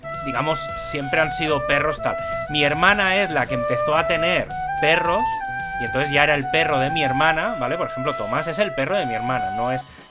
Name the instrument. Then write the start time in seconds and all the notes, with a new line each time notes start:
flute
0.02 E5
1.00 F#5
1.47 D5
1.98 E5
2.46 F#5
3.47 D5
3.91 E5
4.47 F#5
4.67 G5
4.92 A5
5.40 G5
6.40 F#5
6.87 G5
7.37 E5
8.86 F#5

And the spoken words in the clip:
digamos, siempre han sido perros tal. Mi hermana es la que empezó a tener perros y entonces ya era el perro de mi hermana, ¿vale? Por ejemplo, Tomás es el perro de mi hermana, no es...